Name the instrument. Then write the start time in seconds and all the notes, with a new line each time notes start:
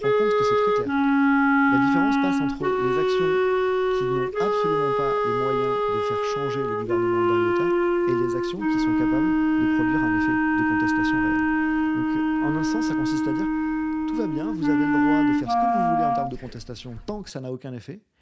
clarinet
0.00 G#4
0.85 C#4
2.60 F#4
4.32 G#4
6.86 F4
8.57 D#4
14.59 D4
15.44 A#3